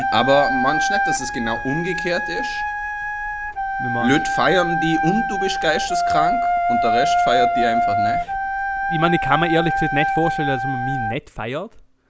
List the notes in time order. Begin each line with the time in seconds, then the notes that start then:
0.00 G5
1.18 G#5
3.55 G5
5.88 F5
8.26 G5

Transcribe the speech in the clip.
Aber manch nicht, dass es genau umgekehrt ist. Leute feiern die und du bist geisteskrank und der Rest feiert die einfach nicht. ich meine, ich kann mir ehrlich gesagt nicht vorstellen, dass man mich nicht feiert,